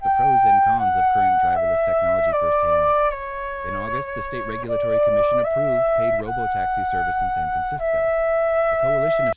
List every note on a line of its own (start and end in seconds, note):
0.00 0.78 G5
0.78 1.55 F#5
1.55 2.32 E5
2.32 3.10 D5
3.10 4.65 C#5
4.67 5.43 D5
5.43 6.21 E5
6.24 7.79 F#5
7.79 9.33 E5